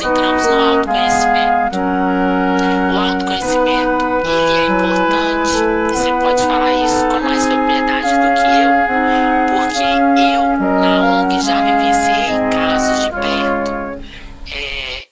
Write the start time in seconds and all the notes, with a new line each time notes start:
0.00 B3 D#4 F#4 D#5
0.42 A#3 C#4
0.85 G#3 B3 G#4 F5
1.70 F#3 C#4 A#4 F#5
3.39 B3 D#4 B4
4.22 E3 E4 G#5
4.67 F#3
5.07 G#3
5.52 A3
5.91 B3 F#5
6.36 D#4
6.80 A4
7.19 C4 G#4 G#5
8.02 C#4 F5
8.86 C4 D#4 F#5
9.72 C#4 F5
10.58 F#3 A#4 D#5
11.01 F5
11.21 F#5
11.41 G#3 G#4 F5
12.26 G#2 C4 D#5
12.68 F#4
13.09 G#3 F4 C#5
13.16 C#3